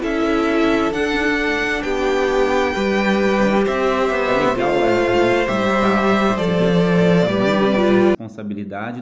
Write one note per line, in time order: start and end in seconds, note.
0.00 0.91 C#4
0.00 0.91 E4
0.00 1.83 A4
0.00 0.92 E5
0.91 1.82 D4
0.91 2.75 D4
0.91 1.82 F#5
1.82 2.75 B3
1.82 2.73 G4
1.82 3.64 G5
2.73 3.66 G3
2.73 4.54 G4
2.73 3.64 B4
3.64 4.10 C4
3.64 7.28 C5
3.64 4.57 E5
4.10 4.55 B3
4.54 5.46 A3
4.54 5.45 F4
4.54 5.47 F5
5.46 6.37 G3
5.46 6.37 G4
5.46 6.37 E5
6.37 7.27 F3
6.37 7.28 A4
6.37 8.15 D5
7.27 8.15 G3
7.27 7.75 G4
7.27 8.15 B4
7.76 8.15 F4